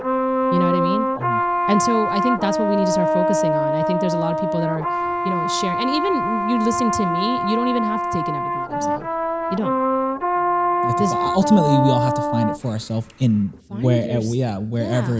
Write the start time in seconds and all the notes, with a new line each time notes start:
0.00 C4
1.21 F4
2.39 D#4
4.83 F4
8.69 D4
9.00 E4
9.61 C4
10.20 F4
11.40 D4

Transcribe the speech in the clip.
You know what I mean? Mm-hmm. And so I think that's what we need to start focusing on. I think there's a lot of people that are, you know, sharing, and even you listening to me, you don't even have to take in everything that I'm saying. You don't. You This- ultimately, we all have to find it for ourselves in where, yeah, wherever